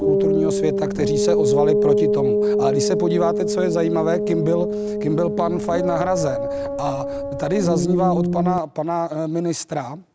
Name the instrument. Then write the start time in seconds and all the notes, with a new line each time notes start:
tuba
0.00 G3
0.97 G#3
5.71 C#4
7.63 F3